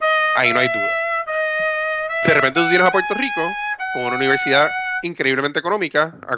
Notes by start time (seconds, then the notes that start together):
0.00 D#5
0.43 E5
1.26 D#5
2.09 E5
2.54 F#5
2.93 G#5
3.78 F#5